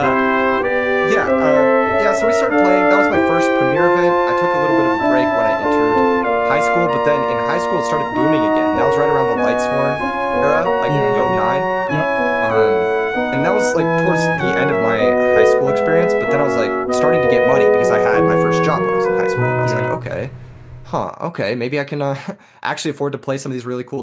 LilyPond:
<<
  \new Staff \with { instrumentName = "trumpet" } { \time 4/4 \tempo 4 = 96 c''4 d''4 e''2 | f''4 g''4 a''2~ | a''2 f''4 ais''4~ | ais''2. gis''4~ |
gis''4 ais''2 gis''4 | fis''2 gis''4 fis''8 e''8 | dis''4 e''2 dis''4~ | dis''4 cis''4. b'4. | }
  \new Staff \with { instrumentName = "horn" } { \time 4/4 g'2 c''4 e''4 | d''4 c''2. | e''4 a'4 d''2~ | d''4 dis''4 ais'4 dis''4 |
cis''1~ | cis''4 b'2 ais'4 | fis'4 gis'4 fis'2 | gis'2 fis'2 | }
  \new Staff \with { instrumentName = "trombone" } { \time 4/4 e'4 g'4. a'4 ais'8 | a'4 g'4 f'2 | e'4 f'2.~ | f'4 fis'2. |
f'4 fis'2 e'4~ | e'4 dis'4 e'8 dis'8 cis'4 | b2 cis'4 b4~ | b2 ais4 dis'4 | }
  \new Staff \with { instrumentName = "tuba" } { \time 4/4 c'4 b4 c'4 cis'4 | d'4 e'4 f'4. e'8 | d'8 cis'8 d'8 c'8 ais2~ | ais4 dis'4 cis'4 b4 |
cis'8 b8 ais8 gis8 fis4 cis'8 b8 | a4 b4 e4 fis4 | b8 a8 gis4 ais4 b8 ais8 | gis8 fis8 e4 fis4 b,4 | }
>>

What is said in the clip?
uh yeah uh yeah so we started playing that was my first premiere event i took a little bit of a break when i entered high school but then in high school it started booming again that was right around the light sworn era like Yeah. 09 Yep. um And that was like towards the end of my high school experience. But then I was like starting to get money because I had my first job when I was in high school. And I was Yeah. like, okay, huh, okay, maybe I can uh, actually afford to play some of these really cool